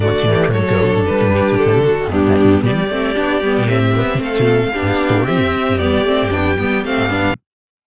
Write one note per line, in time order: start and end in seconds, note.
0.00 0.25 D3
0.00 0.79 A3
0.00 0.27 F#4
0.00 0.50 D5
0.25 0.51 E3
0.25 0.53 G4
0.52 1.04 F#3
0.52 1.30 A4
0.52 1.04 C#5
0.82 2.08 D4
1.05 1.54 G3
1.05 1.58 B4
1.30 1.83 G4
1.54 2.07 D3
1.54 2.10 A4
1.84 2.11 F#4
2.08 2.62 G2
2.08 2.87 B3
2.08 2.63 D4
2.08 2.64 G4
2.62 2.89 G3
2.62 4.21 G4
2.62 3.69 D5
2.89 3.15 A3
2.89 3.15 C4
3.15 3.41 B3
3.15 3.42 D4
3.41 3.68 G3
3.41 3.68 B3
3.68 4.73 C4
3.68 3.95 C4
3.68 4.21 E5
3.95 4.18 B3
4.18 4.71 A3
4.18 4.72 A4
4.18 5.26 F5
4.72 5.25 B3
4.72 5.26 D4
4.72 7.34 G4
5.25 5.78 C4
5.25 5.79 C4
5.25 5.78 E5
5.78 6.03 G3
5.78 6.05 B3
5.78 6.30 D5
6.03 6.29 A3
6.03 6.30 C4
6.30 6.57 B3
6.30 6.56 D4
6.30 6.84 G5
6.58 6.84 G3
6.58 6.84 B3
6.84 7.10 A3
6.84 7.10 C4
6.84 7.34 F5
7.10 7.34 B3
7.10 7.34 D4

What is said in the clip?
Monsignor Kerr goes and, and meets with him uh, that evening and listens to his story and and and um,